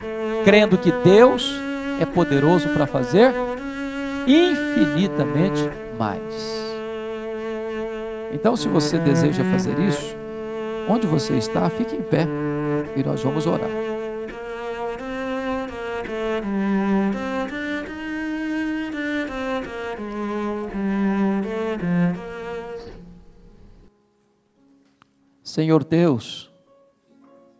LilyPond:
\new Staff \with { instrumentName = "cello" } { \time 4/4 \tempo 4 = 84 a4 b4 cis'4 d'4 | b4 cis'4 d'4 d4 | a1 | d8 e8 fis8 d8 a2~ |
a4 d4 a2 | ais4 c'4 ais8 a8 g4 | c'8 d'8 dis'4. d'8 c'8 ais8 | gis4 g4 a8 f8 ais4 | }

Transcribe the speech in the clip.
crendo que Deus é poderoso para fazer infinitamente mais. Então, se você deseja fazer isso, onde você está, fique em pé e nós vamos orar. Senhor Deus,